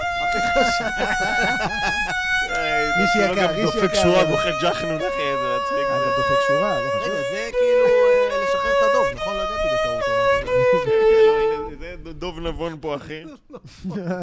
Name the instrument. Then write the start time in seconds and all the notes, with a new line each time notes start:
violin
0.00 F5
0.83 F#5
1.69 G#5
2.09 F#5
2.48 F5
3.34 D#5
4.99 C#5
7.52 B4
8.30 C#5
9.17 D#5
10.00 C#5
10.46 B4
10.85 A4